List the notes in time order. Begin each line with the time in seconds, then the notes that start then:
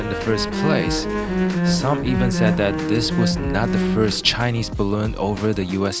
0.00 A#3
0.26 G#3
0.52 G3
0.77 D#3
1.02 G#3
1.27 F#3
1.54 F3
1.79 C#3
2.07 F#3
2.32 F3
2.56 D#3
3.10 F3
3.38 C#3
3.59 F#3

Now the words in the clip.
in the first place. Some even said that this was not the first Chinese balloon over the U.S.